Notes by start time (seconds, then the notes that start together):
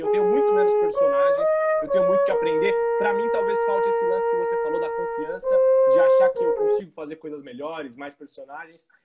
0.03 G#4
0.94 C#5
1.37 D#5
1.87 C#5
2.30 A#4
5.42 C5
6.35 A#4
6.56 G#4